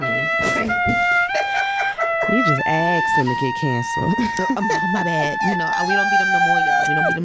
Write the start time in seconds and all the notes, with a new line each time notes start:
0.01 E5
0.68 F5
1.28 G5
1.97 E5
2.58 A5
3.25 A#5
4.59 A5
5.88 G5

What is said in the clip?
men. Okay. You just asking to get canceled. oh, my bad. You know, we don't beat them no more, y'all. We don't beat them